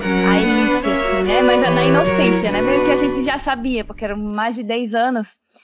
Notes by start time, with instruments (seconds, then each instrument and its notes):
0.00 cello F#3, viola C#4, violin A#4 F#5
0.41 cello B3, viola D4, violin B4
0.81 cello A#3, viola C#4, violin C#5 E5
1.03 viola F#4
1.24 cello B3, violin B4 D5
1.63 cello E3, viola G4, violin C#5
2.03 cello F#3, viola F#4, violin A#4
2.23 viola E4
2.45 cello B2, viola D4, violin F#4 B4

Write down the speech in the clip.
a elite, assim, né? Mas na inocência, né? Meio que a gente já sabia, porque eram mais de 10 anos.